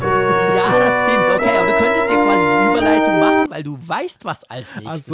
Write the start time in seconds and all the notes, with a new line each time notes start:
0.00 F#3 F#4 A#4 C#5
0.68 B3 B4 D5
1.38 C#4 E4 A#4 E5
2.08 D4 F4 F5
2.77 D#4 G5
3.12 G4